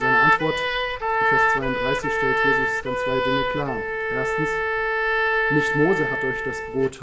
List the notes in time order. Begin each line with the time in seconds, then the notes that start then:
0.00 A4
0.38 B4
1.00 A4
1.61 B4
2.01 A4
2.84 B4
3.66 A4